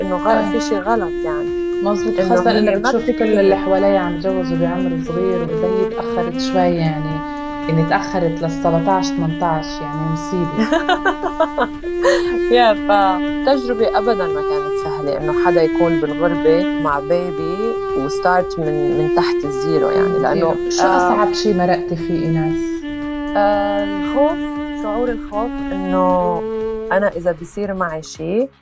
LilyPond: \new Staff \with { instrumentName = "viola" } { \time 4/4 \tempo 4 = 71 d'4 f'2~ f'8 dis'8 | d'4 c'4 ais8 a8 ais8 c'8 | d'2 cis'4 d'4~ | d'2 f'4 d'4 |
g'2 f'8 e'8 d'4 | g'2 f'4 g'4 | f'2 e'4 d'4~ | d'2 cis'4 a4 | }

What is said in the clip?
إنه غلط إيه. في شيء غلط يعني. مزبوط خاصة انه بتشوف كل اللي حواليها عم يتجوزوا بعمر صغير وإذا هي تأخرت شوي يعني يعني تأخرت لل 17 18 يعني مصيبة. يا فتجربة أبدا ما كانت سهلة إنه حدا يكون بالغربة مع بيبي و start من من تحت الزيرو يعني لأنه شو آه أصعب شيء مرقتي فيه إيناس؟ آه الخوف شعور الخوف إنه أنا إذا بيصير معي شيء